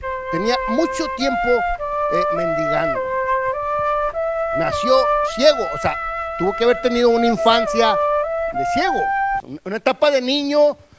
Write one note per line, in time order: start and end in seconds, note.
0.02 1.19 C5
1.19 1.78 F5
1.78 2.35 D5
2.35 2.94 E5
2.94 3.52 C5
3.52 4.11 D5
4.13 4.71 E5
4.71 5.27 D5
5.27 7.03 E5
7.04 7.34 F5
7.36 7.65 E5
7.65 8.23 D5
8.23 8.52 E5
8.53 8.82 F5
8.82 9.40 G5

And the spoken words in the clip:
tenía mucho tiempo eh, mendigando. Nació ciego, o sea, tuvo que haber tenido una infancia de ciego, una etapa de niño